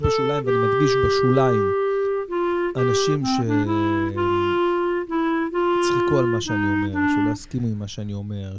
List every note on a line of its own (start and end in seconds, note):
0.00 0.44 A4
0.44 2.28 G4
2.28 2.74 F4
2.74 3.19 G4
3.19 3.42 C4
3.46 3.65 D4
3.65 4.11 E4
4.14 5.06 F4
5.06 5.50 E4
5.50 6.43 F4
6.43 6.90 D#4
6.90 7.36 D4